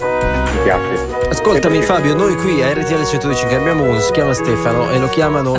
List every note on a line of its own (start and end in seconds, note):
0.00 0.53 B3
0.00 0.53 D#4
0.00 1.61 F#4
0.00 0.52 B4
0.52 1.08 A#3
0.52 1.07 C#4
0.52 1.07 C#5
1.07 1.33 B3
1.07 1.36 B3
1.07 2.17 D#5
1.33 1.64 A#3
1.33 1.60 D#4
1.61 1.91 G#3
1.61 2.73 G#4
1.61 2.70 B4
1.91 2.18 F#3
2.17 2.73 E3
2.17 3.26 C#5
2.73 3.28 F#3
2.73 3.80 F#4
2.73 3.24 A#4
3.24 3.54 B3
3.24 4.88 B4
3.24 3.82 D#5
3.54 3.81 A#3
3.80 4.06 G#3
3.80 4.34 B3
3.80 4.10 E5
4.06 4.34 F#3
4.06 4.37 D#5
4.35 4.90 E3
4.35 4.90 G#4
4.35 5.45 C#5
4.90 5.44 F#3
4.90 5.17 F#4
4.90 5.44 A#4
5.18 5.45 E4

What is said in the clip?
mi piace. Ascoltami Fabio, noi qui a RTL 125 abbiamo uno, si chiama Stefano e lo chiamano